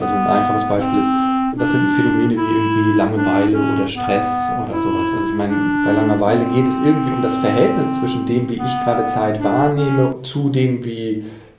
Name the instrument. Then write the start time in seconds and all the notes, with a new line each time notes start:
clarinet
0.00 B3
0.78 C4
1.55 D4
2.33 E4
3.12 D4
3.50 C#4
3.94 B3
4.69 E4
5.45 D4
6.24 C4
8.55 B3
9.37 D4
9.73 C#4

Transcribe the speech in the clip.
Also ein einfaches Beispiel ist, was sind Phänomene wie irgendwie Langeweile oder Stress oder sowas? Also ich meine, bei Langeweile geht es irgendwie um das Verhältnis zwischen dem, wie ich gerade Zeit wahrnehme, zu dem, wie